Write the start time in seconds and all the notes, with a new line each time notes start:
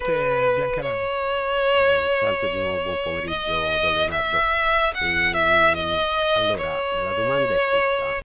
0.00 B4
0.82 C#5
3.27 D#5
4.11 E5
4.94 F#5
5.33 E5
5.74 D#5
6.58 C#5